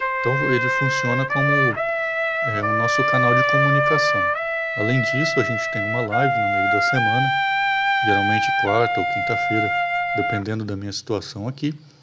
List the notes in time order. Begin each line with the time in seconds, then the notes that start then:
0.00 C5
1.29 D5
1.75 E5
2.62 D5
4.34 E5
6.11 F5
6.95 G5
8.66 F5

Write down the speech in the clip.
Então ele funciona como é, o nosso canal de comunicação. Além disso, a gente tem uma live no meio da semana, geralmente quarta ou quinta-feira, dependendo da minha situação aqui.